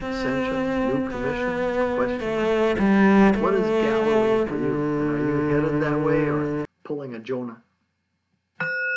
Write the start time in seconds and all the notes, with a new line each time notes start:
0.01 C4
1.11 B3
2.20 A3
2.78 G3
3.35 A3
4.49 D3